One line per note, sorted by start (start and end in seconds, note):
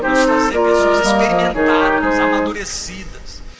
0.00 0.51 C4
0.00 0.50 D#4
0.00 0.26 G4
0.00 0.51 C5
0.26 0.52 A4
0.51 0.77 A#3
0.51 1.02 F4
0.51 1.53 A#4
0.51 1.02 D5
0.78 1.03 G#3
1.02 1.28 G3
1.02 1.52 A#3
1.02 1.52 D#5
1.28 1.53 F3
1.53 2.01 D#3
1.53 2.54 D#4
1.53 1.79 G#4
1.53 2.03 C#5
1.79 2.00 G4
2.00 2.51 G#3
2.00 2.51 G#4
2.00 2.53 C5